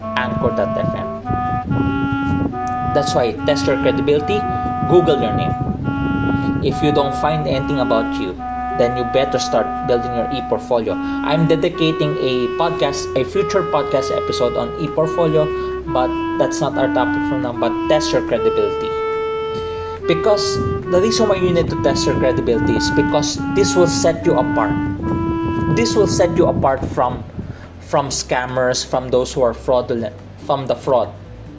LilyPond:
\new Staff \with { instrumentName = "clarinet" } { \time 4/4 \tempo 4 = 72 a4. b8 cis'4 b4 | cis'4 b2 cis'4 | b4 cis'4 b2~ | b4 cis'4 fis'2 |
gis'2 fis'4 e'4 | d'4 e'4 a'2 | g'4 fis'4 e'4 d'4 | cis'4 d'4 e'2 | }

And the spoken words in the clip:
anchor.fm that's why test your credibility google your name. If you don't find anything about you then you better start building your e-portfolio. I'm dedicating a podcast, a future podcast episode on e-portfolio, but that's not our topic for now, but test your credibility. Because the reason why you need to test your credibility is because this will set you apart. This will set you apart from from scammers, from those who are fraudulent, from the fraud.